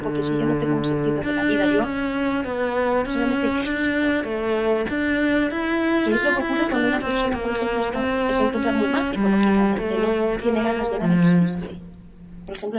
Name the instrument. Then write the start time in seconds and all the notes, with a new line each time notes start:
cello
0.00 D3
1.23 D4
1.83 C#4
2.44 B3
3.05 C#4
3.65 D4
4.24 A3
4.89 D4
5.50 E4
6.11 F4
6.40 E4
6.72 D4
7.01 C4
7.32 A#3
7.93 C4
8.53 C#4
9.15 G3
9.78 A3
10.39 A#3
11.00 F3